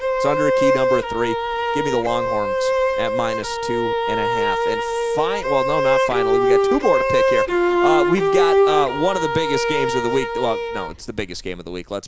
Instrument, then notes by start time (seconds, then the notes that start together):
violin
0.00 C5
1.02 A#4
2.06 C5
3.42 A#4
5.42 C5
6.12 G4
6.81 C5
7.48 F4
8.18 G4
8.87 A#4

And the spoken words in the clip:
It's under a key number of three. Give me the Longhorns at minus two and a half. And fine, well, no, not finally. We got two more to pick here. Uh, we've got uh, one of the biggest games of the week. Well, no, it's the biggest game of the week. Let's